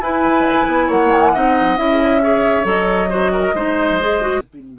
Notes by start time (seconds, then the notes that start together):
0.00 E4 B4 G#5
0.67 B3
0.87 A#3 C#5 F#5
1.33 C4 D#4 D#5
1.76 C#4 E4 E5
2.21 G#4 C#5
2.63 F#3 A4 D#5
3.09 F#4 C5
3.32 A#4
3.53 G#3 D#4 C5
4.00 G#4
4.21 F#4